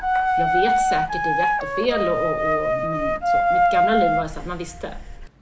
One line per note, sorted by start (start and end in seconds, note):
0.00 1.06 F#5
1.08 1.59 G#5
1.59 1.85 C#5
1.87 3.20 D#5
3.20 4.26 F5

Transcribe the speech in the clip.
Jag vet säkert det är rätt och fel och, och, och men så. Mitt gamla liv var så att man visste.